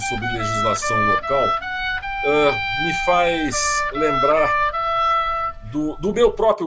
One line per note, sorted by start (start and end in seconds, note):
0.00 0.20 G5
0.21 0.38 F#5
0.38 0.79 E5
0.81 1.21 D5
1.22 1.61 E5
1.61 2.01 F#5
2.02 3.52 G5
3.52 3.92 D5
3.94 4.34 E5
4.35 4.72 D5
4.72 5.52 E5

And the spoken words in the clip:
sobre legislação local. Uh, me faz lembrar do, do, meu próprio